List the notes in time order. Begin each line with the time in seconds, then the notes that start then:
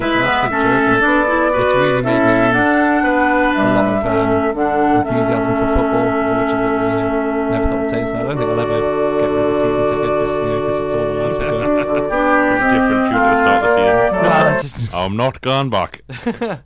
0.00 G#3 E4 B4 E5
0.24 B3
0.50 A3 C#4 A4
0.99 B3 D4 D5
1.27 E4
1.52 F#4 B4
2.03 C#4 E4 A4 E5
2.51 D4 F#5
3.02 B3 B4
3.54 G3 E5
4.01 A3 C#4 A4
4.54 D3 D4 F#5
5.03 A3 C#4 E5
8.31 D3 F#4 D5
11.60 D4
11.86 D3
12.08 B3 D4 G4
12.58 C4 D#5
13.11 A3 F4 F5
13.60 A#3 D5
13.85 G4
14.10 F#3 A3 A4
14.38 C5